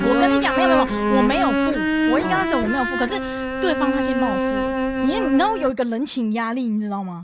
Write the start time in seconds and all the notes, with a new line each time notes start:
0.00 C#4
0.43 C4
0.88 G#3
1.30 C#4
1.73 D#4
2.22 E4
2.66 F4
3.09 C4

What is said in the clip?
我跟你讲，没有没有，我没有付，我一开始我没有付，可是对方他先帮我付了。你你知道有一个人情压力，你知道吗？